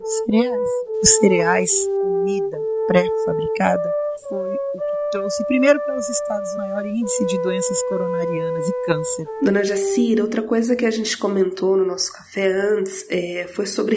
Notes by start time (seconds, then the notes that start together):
0.00 A4
0.30 B4
0.85 A4
1.68 G4
2.52 A4
3.62 D5
4.22 C#5
4.77 D5
7.01 B4
9.24 A4
9.56 G4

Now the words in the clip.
Cereais. Os cereais, comida pré-fabricada, foi o que trouxe primeiro para os estados maior índice de doenças coronarianas e câncer. Dona Jacira, outra coisa que a gente comentou no nosso café antes é, foi sobre